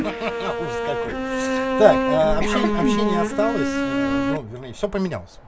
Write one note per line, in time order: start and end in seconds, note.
0.00 1.09 A#3
1.11 2.20 C4
2.22 3.30 G#3
3.30 4.37 C#4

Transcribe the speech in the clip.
Ужас какой. Так, э, общение, общение осталось. э, Ну, вернее, все поменялось.